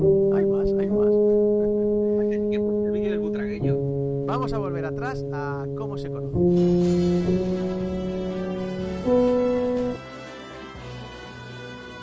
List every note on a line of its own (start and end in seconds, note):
0.00 0.88 G3
0.88 3.61 G#3
3.61 6.33 C#3
6.34 7.25 F3
7.26 9.04 F#3
9.04 9.95 B3